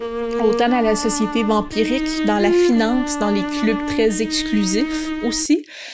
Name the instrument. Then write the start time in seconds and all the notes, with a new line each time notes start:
viola
0.00 A#3
0.66 D4
1.72 D#4
2.38 F4
2.73 D4
4.08 D#4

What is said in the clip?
autant dans la société vampirique, dans la finance, dans les clubs très exclusifs aussi.